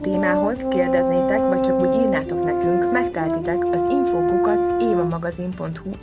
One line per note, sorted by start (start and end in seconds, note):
0.00 0.53 D4
0.53 2.25 C4
2.25 3.12 F4
3.15 3.41 E4
3.41 5.13 F4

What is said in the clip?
témához, kérdeznétek, vagy csak úgy írnátok nekünk, megteltitek az infokukacévamagazin.hu